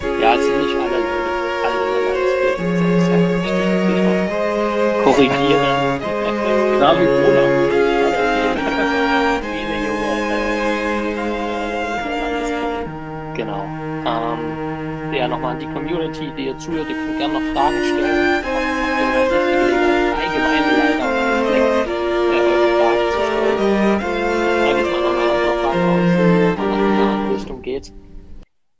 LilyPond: <<
  \new Staff \with { instrumentName = "violin" } { \time 4/4 \tempo 4 = 70 cis''1 | dis''2 f''4 dis''4 | cis''4 f''4 g''4 gis''4~ | gis''4 f''2 g''4~ |
g''1~ | g''8 ais''8 g''8 gis''4 f''4 g''8~ | g''8 f''8 dis''8 d''2 dis''8 | f''4 d''4 c''4 ais'4 | }
  \new Staff \with { instrumentName = "violin" } { \time 4/4 gis'4 ais'4. c''8 cis''4~ | cis''4 c''4 cis''4 c''4 | gis'2 ais'4 c''4~ | c''2 ais'2~ |
ais'1~ | ais'4. c''4. ais'4~ | ais'8 c''4 ais'2~ ais'8 | c''4. ais'4 a'8 g'4 | }
  \new Staff \with { instrumentName = "viola" } { \time 4/4 f'2 fis'4 gis'4 | ais'4 gis'2~ gis'8 fis'8 | f'4. dis'8 cis'4 dis'4~ | dis'2 d'4 dis'4~ |
dis'1~ | dis'8 f'4 dis'4 f'4 dis'8 | d'8 c'4 f'4. g'4 | f'2~ f'8 dis'8 d'4 | }
  \new Staff \with { instrumentName = "cello" } { \time 4/4 cis'4 ais2 f4 | fis4 gis4 cis4 gis4 | cis4 cis'8 c'8 ais4 gis4~ | gis2 ais4 dis4~ |
dis2.~ dis8 dis'8~ | dis'8 d'4 c'4 d'4 dis'8~ | dis'8 a4 ais4. a8 g8 | a4 ais4 f4 g4 | }
>>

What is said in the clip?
Ja, es sind nicht alle Leute alt in der Landeskirche. Diese Aussage möchte ich natürlich auch noch korrigieren. David Brunner, hallo. Viele, viele junge äh, äh, Leute in der Landeskirche. Genau. Ähm, ja, nochmal an die Community, die ihr zuhört, ihr könnt gerne noch Fragen stellen. Oft habt ihr wahrscheinlich nicht die Gelegenheit, drei Gemeindeleiter auf einem Fleck äh, eure Fragen zu stellen. Ich greife jetzt mal noch eine andere Frage raus, die nochmal in eine andere Richtung geht.